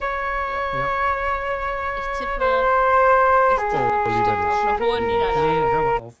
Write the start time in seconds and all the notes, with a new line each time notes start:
0.00 C#5
2.39 C5
3.57 G#4
4.79 A#4